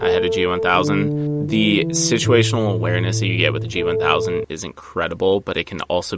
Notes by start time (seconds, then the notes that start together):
0.00 A3
0.74 D3
1.47 E3
2.22 A2
3.74 A3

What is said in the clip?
I had a G1000. The situational awareness that you get with the G1000 is incredible, but it can also